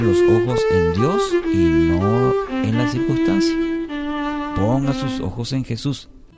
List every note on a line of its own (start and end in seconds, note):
0.00 0.47 F4
0.50 0.97 A4
0.97 1.30 G4
1.30 1.42 F4
1.43 2.00 E4
2.00 2.47 G4
2.47 2.71 C4
2.72 2.95 D4
2.95 3.88 E4
3.88 4.82 D4
4.82 5.28 C4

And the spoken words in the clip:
los ojos en Dios y no en la circunstancia. Ponga sus ojos en Jesús,